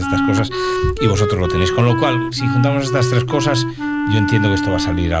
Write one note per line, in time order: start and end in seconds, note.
0.00 0.47 C#4
0.48 0.95 F#4
0.95 1.14 A4
1.14 1.38 G#4
1.39 1.84 F#4
1.84 2.31 E4
2.36 2.82 C#4
2.82 3.26 F#4
3.26 3.73 E4
3.77 5.17 D4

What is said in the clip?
estas cosas y vosotros lo tenéis. Con lo cual, si juntamos estas tres cosas, yo entiendo que esto va a salir a